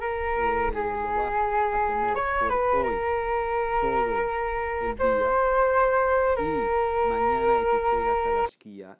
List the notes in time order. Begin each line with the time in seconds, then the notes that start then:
0.00 A#4
0.74 G#4
2.15 C#5
2.49 B4
2.83 A#4
4.98 C5
6.36 A#4